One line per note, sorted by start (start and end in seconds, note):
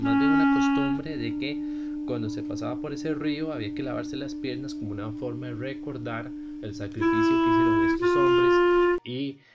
0.00 0.99 C#4
0.99 6.98 D4
6.98 7.98 E4
7.99 8.98 F4